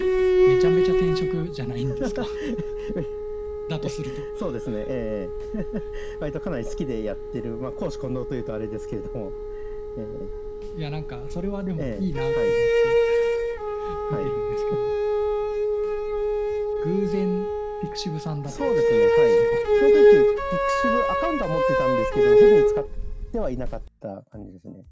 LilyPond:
\new Staff \with { instrumentName = "viola" } { \time 4/4 \tempo 4 = 84 fis'2 gis'2~ | gis'1~ | gis'1~ | gis'1~ |
gis'4 ais'2 gis'4~ | gis'1~ | gis'2 ais'4. gis'8~ | gis'8 cis''4. c''4 gis'4 | }